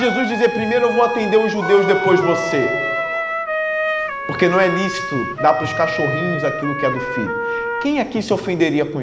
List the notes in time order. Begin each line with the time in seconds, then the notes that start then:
0.00 F#5
0.29 G#5
1.60 F#5
2.22 E5
3.46 D#5
4.08 C#5
5.37 D#5
6.63 C#5
6.94 B4
7.26 A#4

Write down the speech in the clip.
Jesus dizer: primeiro eu vou atender os judeus, depois você. Porque não é lícito dar para os cachorrinhos aquilo que é do filho. Quem aqui se ofenderia com